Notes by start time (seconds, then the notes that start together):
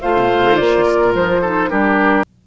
0.00 A3 F4 C5 F5
0.55 A#3 D5
0.86 A#4
1.14 F3 C5
1.41 D#4 A4
1.69 G3 D4 G4 A#4